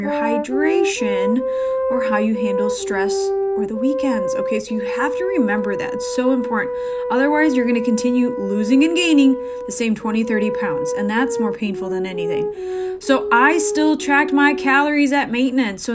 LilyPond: \new Staff \with { instrumentName = "horn" } { \time 4/4 \tempo 4 = 129 d'4 g'4 b'4 c''4~ | c''4 b'4 g'2 | c''2 b'2~ | b'1~ |
b'1~ | b'4. ais'8 b'2 | ais'4 fis'4 gis'4 fis'4 | gis'2 fis'2 | }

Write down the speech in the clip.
your hydration or how you handle stress or the weekends. Okay, so you have to remember that. It's so important. Otherwise, you're going to continue losing and gaining the same 20, 30 pounds, and that's more painful than anything. So I still tracked my calories at maintenance. So